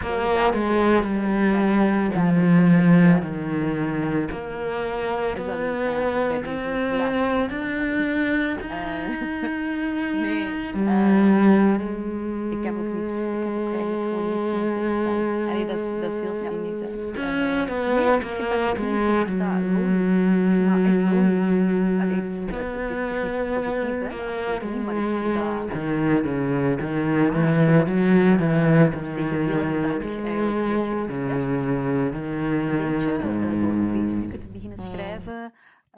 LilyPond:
\new Staff \with { instrumentName = "cello" } { \time 4/4 \tempo 4 = 56 ais8 gis8 g4 f4 dis4 | ais4 b4 c'4 d'4 | dis'2 g4 gis4~ | gis1 |
cis'8 b8 ais8 gis8 fis2~ | fis4 b4. ais8 gis4 | dis8 cis8 dis8 e8 fis8 e8 dis4 | gis4 cis4 dis4 gis,4 | }